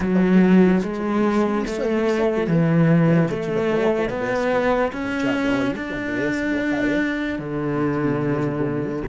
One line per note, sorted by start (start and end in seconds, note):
0.00 0.82 F#3
0.82 1.64 G#3
1.66 2.47 A3
2.47 3.29 E3
3.29 4.09 A3
4.09 4.91 B3
4.92 5.74 C#4
5.75 7.38 D4
7.38 9.03 D3